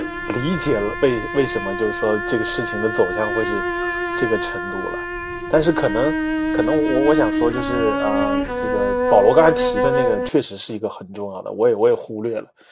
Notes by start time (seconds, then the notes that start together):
0.00 F4
5.63 D#4
7.52 C#4
8.47 B3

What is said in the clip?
理解了为为什么就是说这个事情的走向会是这个程度了。但是可能可能我我想说就是啊，这个保罗刚才提的那个确实是一个很重要的，我也我也忽略了。